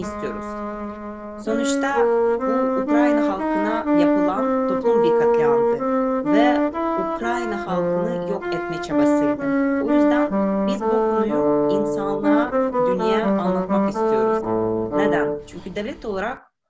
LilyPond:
\new Staff \with { instrumentName = "bassoon" } { \time 4/4 \tempo 4 = 125 gis2. cis'4 | ais4 c'4 d'4 dis'4 | d'4 c'4 ais2 | c'4 d'4 e'4 f'4 |
f4. f'4 d'4 cis'8~ | cis'8 d'4 g4 a4 d8~ | d4. d'8 c'8 b8 a8 g8 | fis8 g8 a4 a,4 d4 | }